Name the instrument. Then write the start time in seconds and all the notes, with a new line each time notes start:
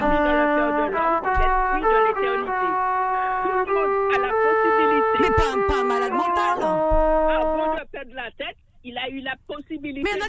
trombone
0.00 D4
0.92 E4
1.24 F#4
1.82 A4
2.15 G4
2.46 F#4
3.67 G4
4.29 A4
5.51 G4
6.11 F4
6.60 D#4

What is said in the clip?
a mis dans le cœur de l'homme l'esprit de l'éternité. Tout le monde a la possibilité. Mais pas un, pas un malade mental. Avant de perdre la tête, il a eu la possibilité Mais il y en a